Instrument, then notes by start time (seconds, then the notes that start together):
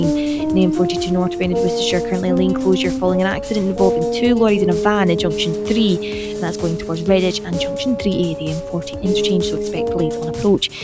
tuba
0.00 D4
0.38 D#4
0.75 F4
1.51 A#3
2.26 C4
3.04 C#4
3.76 A#3
4.50 G#3
7.51 C#4
9.02 G#3
9.75 A#3